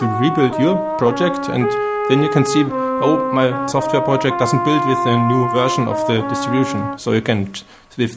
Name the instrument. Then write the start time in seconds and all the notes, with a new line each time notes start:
trombone
0.00 F#4
0.50 D#4
1.09 C#4
1.60 G#4
2.68 C4
3.48 C#4
3.76 D#4
4.28 F4
5.88 D#4
6.19 C#4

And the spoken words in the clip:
will rebuild your project and then you can see, oh, my software project doesn't build with the new version of the distribution. So you can, if